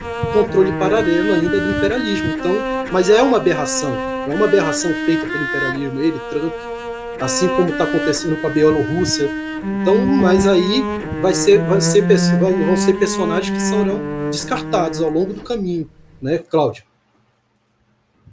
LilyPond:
\new Staff \with { instrumentName = "cello" } { \time 4/4 \tempo 4 = 125 ais4 dis4 dis'4 d'4 | dis'4 c'4 ais4 c'4~ | c'4 d'4 dis'4 f'4 | ais2. c'4 |
d'4 dis'2. | g2 gis4 dis4 | e4 f4 g4 gis4 | g4 d4 dis2 | }